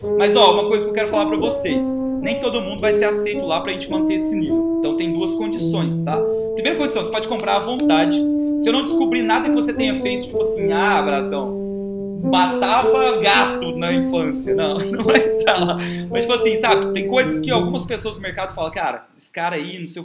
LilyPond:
\new Staff \with { instrumentName = "tuba" } { \time 4/4 \tempo 4 = 108 gis2 dis'8 cis'8 c'4 | cis'4 gis4 cis'4 dis'4 | e'2 e4 a4~ | a2 d'2 |
e'4 d'8 c'8 b8 a8 g4~ | g2 c'8 b8 a4 | b4 c'4 g4 a4 | f4 ais8 a8 g4 dis8 f8 | }